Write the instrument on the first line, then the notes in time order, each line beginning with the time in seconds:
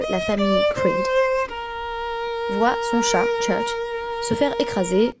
violin
0.00 D#5
0.38 D5
0.75 C5
1.48 A#4